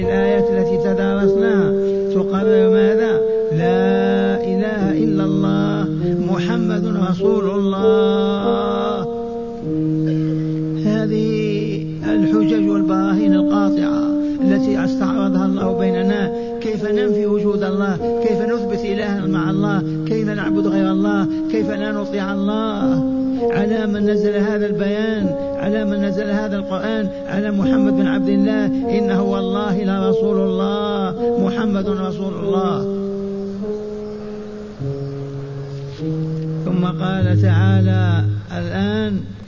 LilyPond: \new Staff \with { instrumentName = "tuba" } { \time 4/4 \tempo 4 = 50 ais4 g4 a4 ais4 | dis4 f4 g8 a8 ais4 | dis2 dis'4 d'4 | c'4 ais4 gis4 ais4 |
dis4 dis'4 cis'4 c'8 ais8 | gis4 cis'2 c'4 | ais4 a4 ais8 gis8 g4 | gis4 cis4 dis4 gis,4 | }